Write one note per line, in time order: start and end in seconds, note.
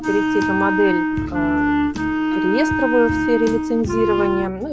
0.00 1.28 D#4
1.30 1.94 D4
1.94 3.85 D#4
3.85 4.49 F4